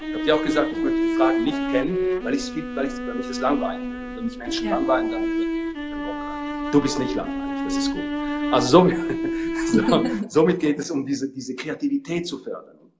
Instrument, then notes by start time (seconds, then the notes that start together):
viola
0.00 D#4
0.73 E4
1.47 C#4
1.89 F#3
2.20 B3
4.46 E4
5.74 D4
7.24 C#4
7.95 D4
8.73 E4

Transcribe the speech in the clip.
Ich habe dir auch gesagt, ich möchte die Fragen nicht kennen, weil, ich's viel, weil, ich, weil mich das langweilen würde. Wenn mich Menschen ja. langweilen, dann, dann Bock. Du bist nicht langweilig, das ist gut. Also somit, so, somit geht es um diese, diese Kreativität zu fördern.